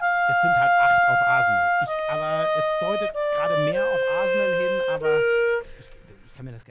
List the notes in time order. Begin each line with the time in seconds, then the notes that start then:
0.00 F5
1.86 D#5
3.14 D5
3.73 C5
5.00 A#4